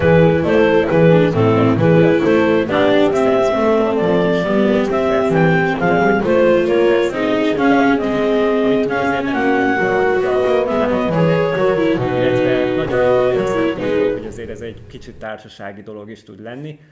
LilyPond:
<<
  \new Staff \with { instrumentName = "clarinet" } { \time 4/4 \tempo 4 = 135 b'4 c''4 b'4 a'4 | b'4 c''4 d''4 e''4~ | e''4 d''2 e''4 | g''4 f''4 c''4 cis''4 |
dis''4 f''4 dis''2 | f''8. gis''16 fis''2 dis''4 | e''8 dis''8 cis''2 b'4~ | b'4 dis''4 cis''4 b'4 | }
  \new Staff \with { instrumentName = "horn" } { \time 4/4 gis'4 a'4 gis'4 e'4 | gis'4 a'4 g'2 | a'2 g'2~ | g'4 gis'4 c''4 ais'4 |
gis'1~ | gis'4 fis'4 ais'4 b'4~ | b'2 ais'4 fis'4~ | fis'4 b'4 ais'4 gis'4 | }
  \new Staff \with { instrumentName = "viola" } { \time 4/4 e'2~ e'8 d'8 c'4 | e'2 d'4 c'4~ | c'2 b4 c'4~ | c'2 f'2 |
dis'4 cis'4 c'2 | cis'2 fis'2 | b4 gis'4 fis'8 e'8 dis'4~ | dis'4 fis'4. e'8 dis'4 | }
  \new Staff \with { instrumentName = "double bass" } { \time 4/4 e4 a4 e4 a,4 | e4 a4 b4 c'4 | a4 f4 g4 c'4 | e4 f8 g8 a4 ais4 |
c'4 cis'4 gis2 | cis'4 ais4 fis4 b8 ais8 | gis8 fis8 e4 fis4 b,4~ | b,4 b4 fis4 gis4 | }
>>